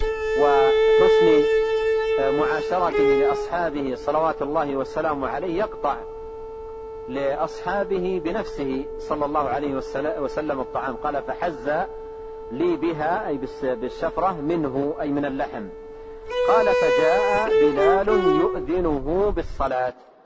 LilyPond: \new Staff \with { instrumentName = "violin" } { \time 4/4 \tempo 4 = 103 a'1~ | a'4 gis'4 a'2~ | a'1~ | a'1~ |
a'1~ | a'1~ | a'1 | b'2 a'8 g'8 fis'4 | }